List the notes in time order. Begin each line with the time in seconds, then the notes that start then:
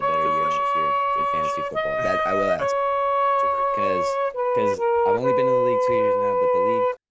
0.00 C#5
1.73 D#5
2.58 C#5
4.33 B4
4.75 A#4
5.21 B4